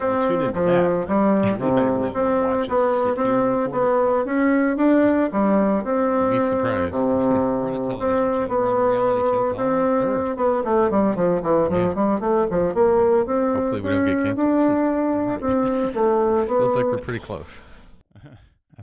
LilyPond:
\new Staff \with { instrumentName = "bassoon" } { \time 4/4 \tempo 4 = 113 c'4 f4 g4 c4 | c'4 b4 c'4 b4 | cis'4 d'4 g4 c'4~ | c'4 c2 c'4 |
b2 c'4. b8 | a8 g8 f8 e8 f8 g8 a8 f8 | ais4 c'4 cis'4 d'4~ | d'4 c'4 a4 b4 | }